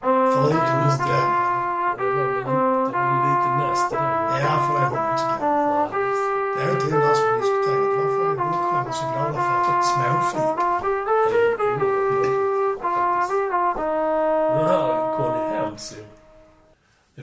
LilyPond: \new Staff \with { instrumentName = "trombone" } { \time 4/4 \tempo 4 = 122 c'4 e'4 f'2 | g'4 c'4 f'2 | e'4 f'4 e'4 d'4 | g'2 a'4 g'4~ |
g'4 f'4 e'4 f'4~ | f'4 dis'8 f'8 g'8 a'8 ais'8 gis'8 | g'2 f'4 g'8 f'8 | dis'1 | }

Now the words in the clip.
Förutom det. Dylan då. Och det var väl inte... Det var väl lite nasty det. Men... Ja, för det hon var inte så gammal. Nej, just det. Det är inte en som har diskuterat varför är rockstjärnor så glada för småflickor? Det är oerhört märkligt, faktiskt. Men den här Connie Hamsey. Det